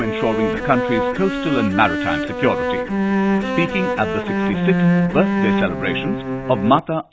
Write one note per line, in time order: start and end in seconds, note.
0.00 0.57 A3
0.59 1.15 B3
1.15 1.71 C#4
1.71 2.28 D4
2.28 2.84 B3
2.88 3.42 G3
3.42 3.69 C4
3.69 3.98 B3
3.98 4.26 A3
4.26 4.52 G3
4.52 5.09 F3
5.12 5.67 G3
5.67 6.79 C3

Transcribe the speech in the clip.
ensuring the country's coastal and maritime security. Speaking at the 66th birthday celebrations of Mata